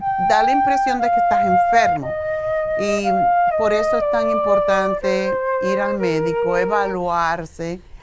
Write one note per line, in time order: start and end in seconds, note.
0.00 0.98 G5
0.98 1.98 F5
2.00 3.00 D#5
3.02 3.50 F5
3.50 4.00 D#5
4.00 5.00 D5
5.02 5.99 C5
5.99 6.99 A#4